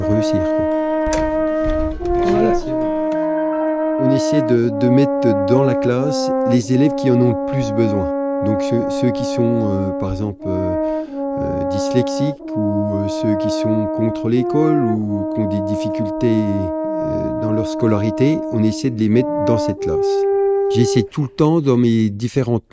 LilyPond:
\new Staff \with { instrumentName = "horn" } { \time 4/4 \tempo 4 = 91 dis'2. f'4 | dis'2. cis'4~ | cis'4 c'4 cis'2~ | cis'2.~ cis'8. dis'16~ |
dis'8. cis'2 dis'4~ dis'16~ | dis'4.~ dis'16 f'4 dis'4~ dis'16~ | dis'1~ | dis'4 d'4 g'2 | }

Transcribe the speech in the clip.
réussir. Quoi. Voilà, c'est bon. On essaie de, mettre dans la classe les élèves qui en ont le plus besoin. Donc ceux, qui sont, euh, par exemple, euh, euh, dyslexiques ou ceux qui sont contre l'école ou qui ont des difficultés dans leur scolarité, on essaie de les mettre dans cette classe. J'essaie tout le temps, dans mes différentes